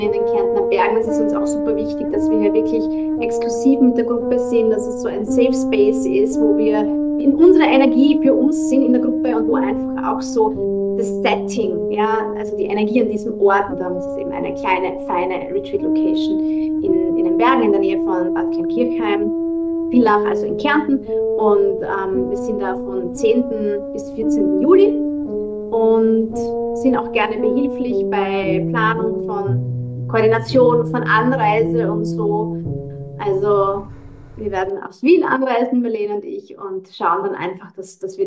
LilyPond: \new Staff \with { instrumentName = "tuba" } { \time 4/4 \tempo 4 = 57 ais4 d'4 dis'4 ais4 | b4 c'4 d'4 dis'4~ | dis'4 c'4 g4 gis4~ | gis4 cis'2 dis'4 |
e'2. gis4 | a4 b4 cis'4 d'4 | gis4 ais4 b8 g8 e8 fis8 | b,4 dis4 e4 cis4 | }